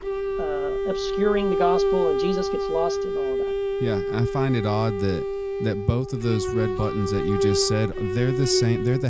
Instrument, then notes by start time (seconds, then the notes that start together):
viola
0.02 G4
6.21 F#4
6.77 G4
7.93 F#4